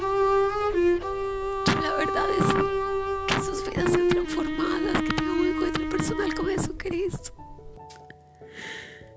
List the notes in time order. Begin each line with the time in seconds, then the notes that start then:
0.00 G4
0.50 G#4
0.73 F4
1.02 G4
3.76 F4
4.24 D#4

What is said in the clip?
Yo la verdad es que sus vidas sean transformadas, que tengan un encuentro personal con Jesucristo.